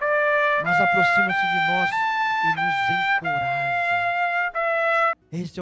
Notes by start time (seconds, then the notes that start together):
0.00 D5
0.65 F5
1.28 G5
1.91 A5
2.56 G5
3.23 F5
4.54 E5